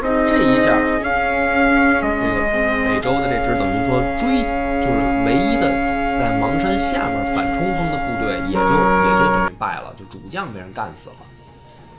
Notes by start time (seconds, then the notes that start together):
0.00 C4 D#4 G#4 D#5
0.99 C#4 F5
2.01 G#3 D#5
2.52 C4
3.02 C#3 C#4 F5
8.52 F#3 A#4 C#5